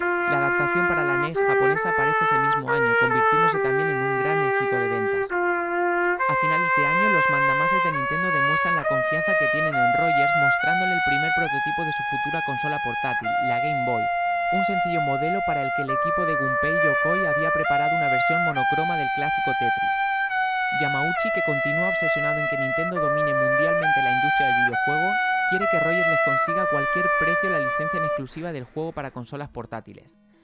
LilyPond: \new Staff \with { instrumentName = "trumpet" } { \time 4/4 \tempo 4 = 68 f'4. g'8 a'4 ais'8 a'8 | g'2 f'4 c''4~ | c''4 cis''4 dis''4 f''4 | fis''4 gis''2 f''4~ |
f''2 d''2 | f''4 g''2 fis''4 | e''2 d''4 g''4 | fis''4 e''4 d''2 | }